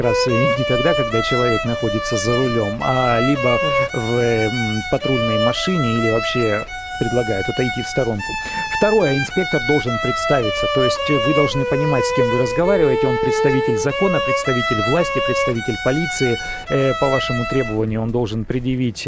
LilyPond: \new Staff \with { instrumentName = "violin" } { \time 4/4 \tempo 4 = 108 b'8 cis''8 d''4 e''4 d''4~ | d''4 e''4 cis''4 fis''4~ | fis''4 d''4 e''2 | fis''2~ fis''8. a''4~ a''16~ |
a''16 g''8 fis''4 e''4 d''4 cis''16~ | cis''8. b'2 a'4~ a'16~ | a'4 cis''4 e''4 cis''4 | fis''2 e''2 | }